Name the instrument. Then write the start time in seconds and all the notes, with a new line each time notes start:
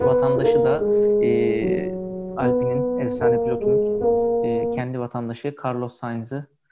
tuba
0.00 B3
0.43 A#3
0.79 G#3
1.61 F#3
2.40 B3
3.20 A#3
3.60 G#3
4.00 A#3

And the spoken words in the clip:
Vatandaşı da e, Alpine'in efsane pilotumuz e, kendi vatandaşı Carlos Sainz'ı